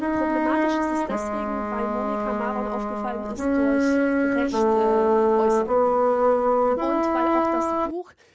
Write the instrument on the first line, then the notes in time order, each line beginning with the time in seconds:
bassoon
0.00 D#4
1.09 G#3
3.37 C#4
4.51 A3
5.67 B3
6.76 E4